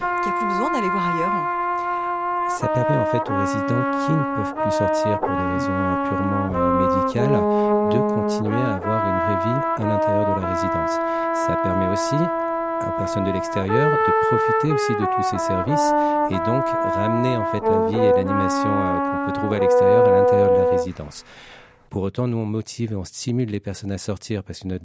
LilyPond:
\new Staff \with { instrumentName = "trombone" } { \time 4/4 \tempo 4 = 92 f'1 | dis'4 cis'2 dis'4 | cis'2 c'4 gis4~ | gis4 cis'8 e'4. dis'4 |
e'1~ | e'4 a'4. gis'8 fis'8 e'8 | d'4 e'2 a8 b8 | cis'2 b2 | }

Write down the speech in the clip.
qu'il n'y a plus besoin d'aller voir ailleurs? Ça permet en fait aux résidents qui ne peuvent plus sortir pour des raisons euh, purement euh, médicales de continuer à avoir une vraie vie à l'intérieur de la résidence. Ça permet aussi aux personnes de l'extérieur de profiter aussi de tous ces services et donc ramener en fait la vie et l'animation euh, qu'on peut trouver à l'extérieur à l'intérieur de la résidence. Pour autant, nous on motive et on stimule les personnes à sortir parce que notre